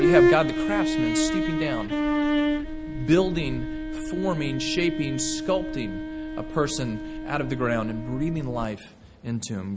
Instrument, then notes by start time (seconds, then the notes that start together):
viola
0.00 F4
0.36 D#4
1.89 D4
2.64 D#4